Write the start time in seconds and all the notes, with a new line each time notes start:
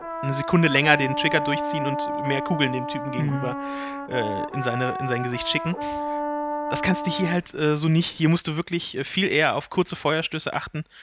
0.00 E4
0.80 D4
3.29 C#4
4.09 D4
4.51 F#4
5.31 E4
5.75 D4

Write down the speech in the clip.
eine Sekunde länger den Trigger durchziehen und mehr Kugeln dem Typen gegenüber äh, in, seine, in sein Gesicht schicken. Das kannst du hier halt äh, so nicht. Hier musst du wirklich äh, viel eher auf kurze Feuerstöße achten,